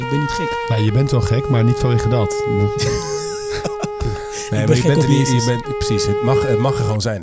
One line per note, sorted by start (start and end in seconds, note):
0.00 0.87 A#4
0.89 4.79 G#4
4.79 5.64 A#4
5.64 6.94 G#4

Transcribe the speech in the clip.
Ik ben niet gek. Nou, je bent wel gek, maar niet vanwege dat. nee, ben maar je bent er niet. Je bent, precies, het mag, het mag er gewoon zijn.